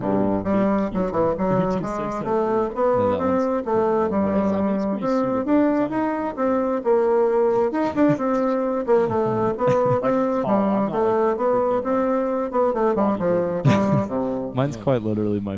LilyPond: \new Staff \with { instrumentName = "bassoon" } { \time 4/4 \tempo 4 = 132 g,4 g4 fis8 e8 fis4 | gis4 a4 b4 c'4 | a4 g2 c'4 | d'4 dis'4 c'4 ais4~ |
ais4 dis'8 d'8 c'4. ais8 | a4 b4 c'4 g4 | a4 b4 c'4. b8 | a8 g8 f4 g4 c4 | }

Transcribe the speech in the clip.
literally Big Q three two six zero three. Uh, that one's pretty normal. But it's, I mean, it's pretty suitable because I am kind of big, um, like tall. I'm not like freaking like bodybuilder. No. mine's no. quite literally my